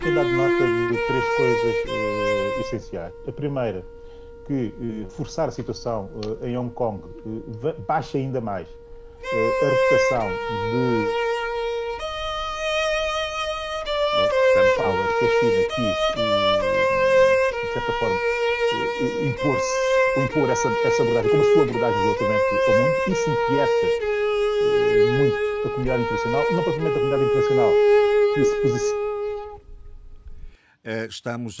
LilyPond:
\new Staff \with { instrumentName = "violin" } { \time 4/4 \tempo 4 = 65 f'4 ais'4 c''4 ais'4~ | ais'1~ | ais'2 c''4 ais'4~ | ais'4 dis''2 d''8 c''8 |
ais'4 dis''8 d''8 c''4 ais'4~ | ais'4 c''4 ais'4 gis'8 ais'8 | c''4 ais'4 gis'2 | ais'4 gis'2. | }